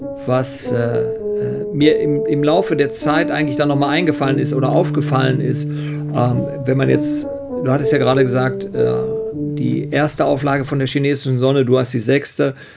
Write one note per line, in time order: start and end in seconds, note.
0.00 0.60 C#4
0.64 0.89 B3
0.89 1.18 A3
1.18 1.78 G#3
1.79 2.99 A3
3.01 4.19 D4
4.19 6.29 D3
6.32 6.90 C#4
6.90 7.20 D4
7.21 7.49 C#4
7.49 7.79 B3
7.81 8.11 A3
8.11 8.71 G3
8.73 9.32 A3
9.32 9.92 D3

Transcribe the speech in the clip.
was äh, äh mir im, im Laufe der Zeit eigentlich dann nochmal eingefallen ist oder aufgefallen ist, ähm, wenn man jetzt, du hattest ja gerade gesagt, äh, die erste Auflage von der chinesischen Sonne, du hast die sechste